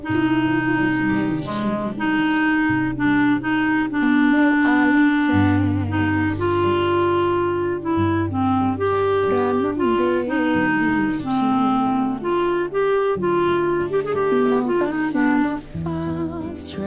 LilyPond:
\new Staff \with { instrumentName = "clarinet" } { \time 4/4 \tempo 4 = 123 dis'2. gis4 | dis'2 d'4 dis'4 | d'1 | dis'4 f'2. |
e'4 c'4 g'2 | f'4 dis'2 c'4~ | c'4 f'4 g'4 f'4~ | f'8 g'16 gis'16 g'4 f'8 dis'8 d'4 | }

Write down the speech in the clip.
dos meus dias, meu alicerce pra não desistir. Não tá sendo fácil